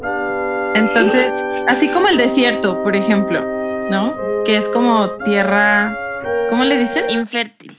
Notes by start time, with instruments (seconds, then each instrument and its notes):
0.00 tuba B3, trombone D4, horn G4, trumpet F5
1.06 trumpet G5
2.11 tuba C4, trombone D#4, trumpet D#5
4.15 tuba G#3, trombone G#4, horn C5
5.19 tuba C#4, horn C#5, trumpet F5
6.23 tuba A#3, trombone A#4, trumpet G5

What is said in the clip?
Entonces, así como el desierto, por ejemplo, ¿no? Que es como tierra, ¿cómo le dicen? Infértil.